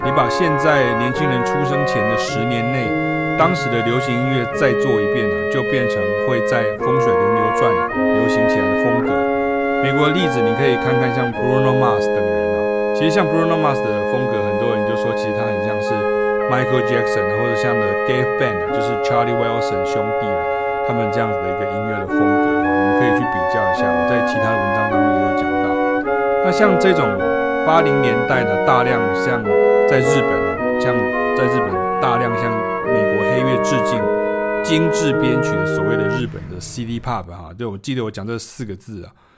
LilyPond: <<
  \new Staff \with { instrumentName = "trumpet" } { \time 4/4 \tempo 4 = 53 cis''4. dis''8 f''2 | dis''2 cis''4 dis''4 | f''4 g''4 gis''2~ | gis''2~ gis''8 dis''4.~ |
dis''8 f''2. fis''8 | gis''8 a''8 gis''4 fis''4 f''4 | fis''2 e''4 dis''4 | cis''4 dis''8 cis''8 b'4 ais'4 | }
  \new Staff \with { instrumentName = "horn" } { \time 4/4 gis'4 ais'8 c''8 cis''2~ | cis''4 c''4 ais'4 gis'4~ | gis'4 ais'4 c''2~ | c''1~ |
c''8 cis''2. a'8 | b'8 cis''8 d''8 cis''4 b'8 cis''4~ | cis''8 b'8 ais'4 gis'4 fis'8 gis'8 | ais'2~ ais'8 gis'4 g'8 | }
  \new Staff \with { instrumentName = "trombone" } { \time 4/4 f'4 fis'4 gis'2~ | gis'2 f'4 dis'4 | cis'2 dis'2~ | dis'2 gis'2~ |
gis'2.~ gis'8 fis'8~ | fis'4. f'8 fis'4 gis'4 | cis'4 dis'8 cis'8 b8 cis'8 dis'8 f'8 | fis'8 e'8 dis'2. | }
  \new Staff \with { instrumentName = "tuba" } { \time 4/4 cis'4 fis4 cis8 dis8 cis4 | gis2 ais4 c'4 | cis'4 ais4 gis2~ | gis1~ |
gis8 cis'2. d'8~ | d'8 cis'8 b8 cis'8 d'4 cis'8 b8 | ais8 gis8 fis4 gis8 ais8 b4 | fis4 g4 gis4 dis4 | }
>>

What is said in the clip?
你把现在年轻人出生前的十年内，当时的流行音乐再做一遍呢，就变成会在风水轮流转呢，流行起来的风格。美国的例子你可以看看，像 Bruno Mars 等人啊，其实像 Bruno Mars 的风格，很多人就说其实他很像是 Michael Jackson 啊，或者像的 Gave Band 啊，就是 Charlie Wilson 兄弟了，他们这样子的一个音乐的风格哈，你们可以去比较一下。我在其他的文章当中也有讲到。那像这种。八零年代呢，大量像在日本哦，像在日本大量向美国黑月致敬、精致编曲的所谓的日本的 CD Pop 哈，对，我记得我讲这四个字啊，